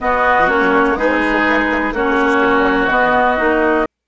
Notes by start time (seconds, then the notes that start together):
0.00 B3 F#4 D#5
0.48 A#3 C#4 C#5
0.95 G#3 D#4 G#4 B4
1.93 A#3 C#4 F#4 C#5
2.89 B3 D#5
3.37 A#3 D#4